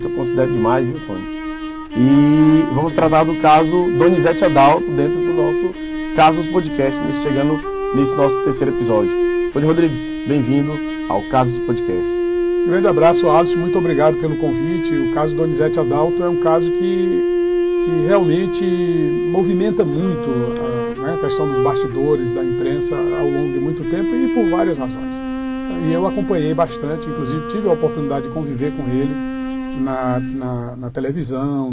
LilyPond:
\new Staff \with { instrumentName = "viola" } { \time 4/4 \tempo 4 = 63 f'4 dis'4 d'4 dis'4 | f'8 dis'8 f'4 dis'4 d'4 | g'4 f'4 dis'2 | f'2. e'4 |
f'1~ | f'4 ais4 g'4 f'4~ | f'4 e'4 c'2 | ais2 c'2 | }